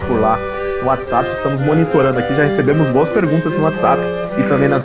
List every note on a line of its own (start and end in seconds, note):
0.00 0.53 G3
0.00 1.61 G4
0.00 1.05 B4
0.00 1.07 D5
0.54 1.07 G4
1.05 1.35 F4
1.05 1.58 C5
1.05 1.57 D#5
1.35 1.58 D#4
1.57 1.84 D4
1.57 2.15 G#4
1.57 1.87 B4
1.57 2.65 F5
1.86 2.13 C4
1.86 2.13 C5
2.13 2.41 B3
2.13 3.10 G4
2.13 2.67 D5
2.41 2.68 G3
2.67 3.21 C4
2.67 2.93 C5
2.67 2.92 D#5
2.92 3.20 B4
2.92 3.19 D5
3.10 3.24 F4
3.21 3.48 G#3
3.21 3.48 D#4
3.21 3.76 C5
3.21 4.28 C5
3.48 3.74 G3
3.48 3.61 F4
3.62 3.73 G4
3.73 4.27 F3
3.73 4.26 G#4
3.73 4.81 D5
4.27 4.81 G3
4.27 4.54 G4
4.27 4.81 B4
4.56 4.81 F4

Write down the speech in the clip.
por lá no WhatsApp. Estamos monitorando aqui, já recebemos boas perguntas no WhatsApp e também nas